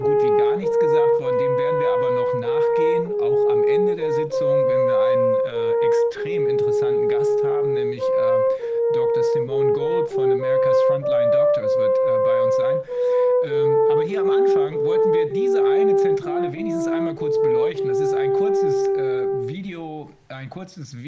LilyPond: \new Staff \with { instrumentName = "horn" } { \time 4/4 \tempo 4 = 98 gis'4 ais'4 b'2 | ais'4 gis'4. ais'8 c''4~ | c''4 ais'4 gis'2~ | gis'4 c''4 ais'4. gis'8 |
ais'8 g'8 c''4 d''4 c''4~ | c''4 b'4 a'4 g'4 | a'4 g'4. f'8 e'4 | a'4 g'2. | }